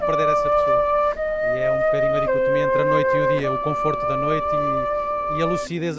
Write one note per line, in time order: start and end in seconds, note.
0.00 1.13 D5
1.15 2.26 D#5
2.26 3.40 C5
3.41 5.67 D5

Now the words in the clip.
perder essa pessoa. E é um bocadinho a dicotomia entre a noite e o dia, o conforto da noite e, e a lucidez